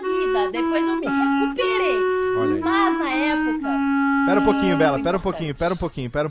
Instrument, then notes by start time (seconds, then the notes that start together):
clarinet
0.00 F#4
0.53 E4
1.02 C#4
1.57 F#4
2.58 E4
3.08 D#4
3.59 C#4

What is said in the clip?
vida. Depois eu me recuperei. Mas na época. Pera um É, pouquinho, isso Bela, é pera um pouquinho, pera um pouquinho, pera um